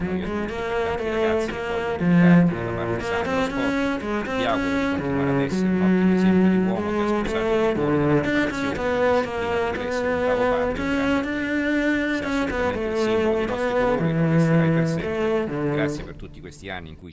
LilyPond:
\new Staff \with { instrumentName = "cello" } { \time 4/4 \tempo 4 = 120 fis8 gis8 ais4 a4 ais4 | f4 ais,4 ais8 c'8 cis'4 | gis8 c'8 cis'4 cis4 fis4~ | fis4. gis4 a4 d8~ |
d8 d'8 cis'8 b4 ais4 b8~ | b4. cis'4 d'4.~ | d'8 cis'8 b8 a4. b4 | e2 a4 d4 | }